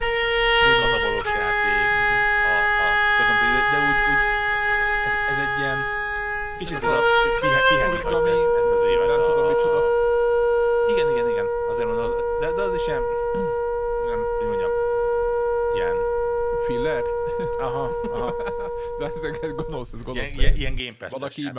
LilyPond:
\new Staff \with { instrumentName = "oboe" } { \time 4/4 \tempo 4 = 97 ais'2 gis'2~ | gis'1~ | gis'2. ais'4 | c''4 ais'2.~ |
ais'1~ | ais'1~ | ais'1~ | ais'1 | }